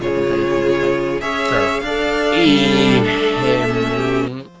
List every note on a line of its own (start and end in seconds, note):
0.00 1.22 C#3
0.00 1.21 F4
0.00 1.21 G#4
0.00 1.20 C#5
1.20 1.81 C#4
1.20 1.82 G#4
1.20 1.82 C#5
1.20 1.80 E5
1.80 2.43 D4
1.80 2.45 D5
1.80 3.02 F5
1.86 2.46 A4
2.44 3.05 G3
2.44 3.68 D4
2.44 3.95 A4
3.04 4.27 A3
3.04 4.27 E5
3.68 4.28 C#4
3.95 4.26 G4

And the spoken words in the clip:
la pantalla principal. Claro. Y em,